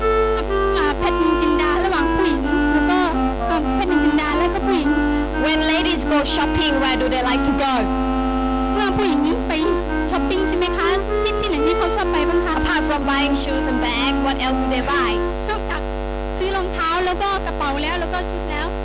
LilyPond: \new Staff \with { instrumentName = "clarinet" } { \time 4/4 \tempo 4 = 125 a'4 g'4 f'2 | e'4 d'4. c'8 ais8 c'8 | d'8. dis'16 f'8 c'8 d'4 dis'4~ | dis'8 d'8 dis'2 cis'4 |
c'1 | f'8 dis'8 cis'8 dis'8 f'8 g'8 gis'4 | a'4 f'4 dis'4 cis'4 | dis'4 cis'4 c'4 f'4 | }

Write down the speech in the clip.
อะอ่าเพชรนินจินดาระหว่างผู้หญิงแล้วก็อ่าเพชรนินจินดาและก็ผู้หญิง When ladies go shopping, where do they like to go? เมื่อผู้หญิงไปช้อปปิ้งใช่ไหมคะ ที่ที่ไหนที่เขาชอบไปบ้างคะ Apart from buying shoes and bags, what else do they buy? นอกจากซื้อรองเท้าแล้วก็กระเป๋าแล้วแล้วก็ชุดแล้ว